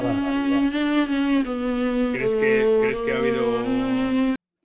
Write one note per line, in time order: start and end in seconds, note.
0.00 0.72 C#4
0.72 1.06 D4
1.06 1.43 C#4
1.45 2.18 B3
2.19 2.92 A3
2.92 3.64 A#3
3.64 4.36 C4